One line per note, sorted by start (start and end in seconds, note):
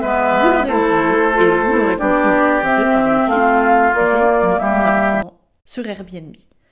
0.00 0.67 G#3
0.00 0.68 B3
0.00 0.66 B4
0.00 0.65 E5
0.67 1.97 A3
0.67 1.32 E4
0.67 1.97 A4
0.67 1.99 C5
1.32 1.65 F4
1.67 1.97 E4
1.97 2.62 B3
1.97 2.62 D4
1.97 3.29 G4
1.97 2.64 D5
2.62 3.26 C4
2.62 3.93 C4
2.62 3.28 E5
3.26 3.91 A3
3.26 4.59 F4
3.26 3.93 F5
3.93 4.59 A#3
3.93 5.22 A#3
3.93 4.58 D5
4.58 5.22 G3
4.58 5.22 G4
4.58 5.22 E5